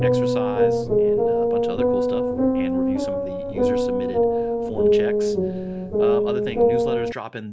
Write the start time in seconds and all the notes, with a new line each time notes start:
0.00 B3
0.56 A#3
0.89 G#3
1.17 A#3
1.77 B3
2.37 C4
2.95 C#4
3.57 B3
4.13 A#3
4.77 G#3
5.34 F#3
5.91 G#3
6.56 A#3